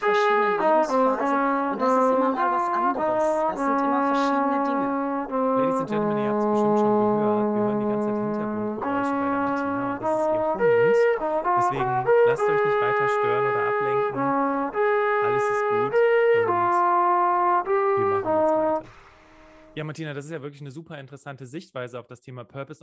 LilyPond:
\new Staff \with { instrumentName = "trombone" } { \time 4/4 \tempo 4 = 102 gis'4 dis'8 c'8 cis'4 c'4 | f'4 dis'4 cis'2~ | cis'4 c'4 gis2~ | gis2. cis'4~ |
cis'4 dis'4 ais'4 dis'8 f'8 | fis'8 ais'8 gis'2. | cis'4 gis'2 ais'4 | f'2 g'4 dis'4 | }